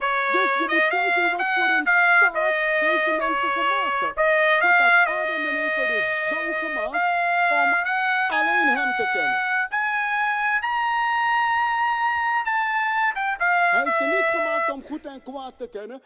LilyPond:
\new Staff \with { instrumentName = "trumpet" } { \time 4/4 \tempo 4 = 130 cis''4. dis''8 f''4 fis''4 | f''4 dis''2 cis''4~ | cis''4 dis''4 f''4 dis''4~ | dis''2. f''4~ |
f''4 fis''4 gis''4 fis''4~ | fis''4 gis''2 ais''4~ | ais''2. a''4~ | a''8 g''8 f''4 e''2 | }